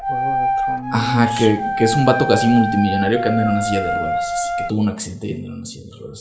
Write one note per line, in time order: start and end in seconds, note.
0.00 0.79 G5
0.80 1.58 G#5
1.58 3.13 G5
3.13 4.70 F5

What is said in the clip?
Ajá, que, que, es un vato casi multimillonario que anda en una silla de ruedas. Así que tuvo un accidente y anda en una silla de ruedas.